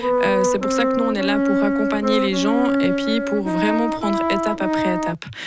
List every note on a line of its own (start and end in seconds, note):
0.00 0.57 B3
0.60 1.16 C4
1.16 2.00 C#4
2.01 2.30 C4
2.30 3.43 C#4
3.44 4.00 D#4
4.00 4.57 E4
4.57 5.14 D#4